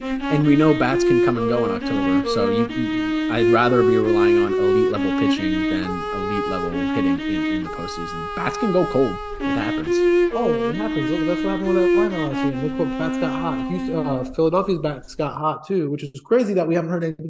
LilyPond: \new Staff \with { instrumentName = "viola" } { \time 4/4 \tempo 4 = 134 c'8 cis'8 dis'4 f'4 ais4 | cis'4 ais4 dis'4. f'8 | fis'4 f'4 fis'4 cis'4 | dis'4 gis'2 cis'4 |
dis'4 gis'2.~ | gis'4 cis'8 dis'8 f'4 ais4 | dis'2 f'4 dis'8 cis'8 | c'1 | }